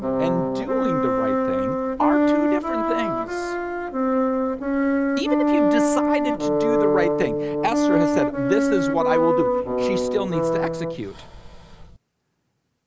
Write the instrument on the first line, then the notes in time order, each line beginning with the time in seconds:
bassoon
0.00 C3
0.66 C4
1.99 D4
2.61 E4
3.26 F4
3.92 C4
4.59 C#4
5.24 D4
6.38 D3
7.69 D4
8.31 C#4
8.96 B3
9.65 B2
10.29 E3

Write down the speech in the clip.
and doing the right thing are two different things even if you've decided to do the right thing, Esther has said, This is what I will do. She still needs to execute.